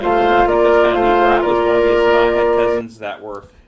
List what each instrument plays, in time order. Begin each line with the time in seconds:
0.00 bassoon A3, clarinet F4, oboe C5, flute F5
0.45 bassoon A#3, oboe A#4, flute D5
0.93 bassoon A3, oboe C5, flute F5
1.41 bassoon A#3, oboe A#4, flute D5